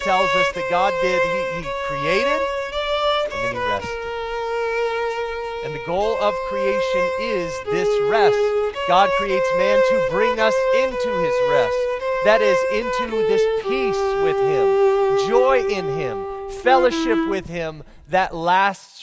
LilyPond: \new Staff \with { instrumentName = "violin" } { \time 4/4 \tempo 4 = 110 cis''4 c''2 cis''4~ | cis''4 d''4 cis''8 b'8 ais'4~ | ais'2. c''4~ | c''2 gis'2 |
cis''4 c''4. b'8 c''4 | b'2 c''4. b'8 | a'4 g'2.~ | g'2~ g'8 f'8 e'4 | }